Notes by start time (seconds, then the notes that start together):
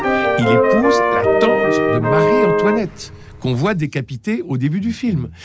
0.00 C4 G4 D#5 G5
0.22 A#3 D5
0.41 A3 C4 C5 F5
0.62 D#5
0.80 A#3 F4 A#4 D5
1.22 G3 D#4 D#5
1.63 D#3 G4
2.02 G#3 D#4 G#4 C5